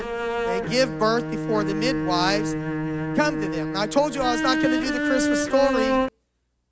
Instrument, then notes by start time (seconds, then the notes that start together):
cello
0.00 A#3
0.66 D#3
4.21 D#4
4.84 D4
5.50 C4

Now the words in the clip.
They give birth before the midwives come to them. Now, I told you I was not going to do the Christmas story,